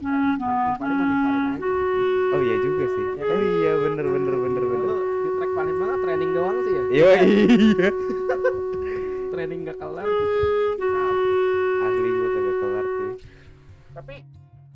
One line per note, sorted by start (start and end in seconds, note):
0.00 0.37 C#4
0.37 0.77 B3
0.79 1.57 C#4
1.57 3.17 F#4
3.17 3.97 G#4
3.97 9.97 F#4
10.00 10.77 G#4
10.77 13.17 F#4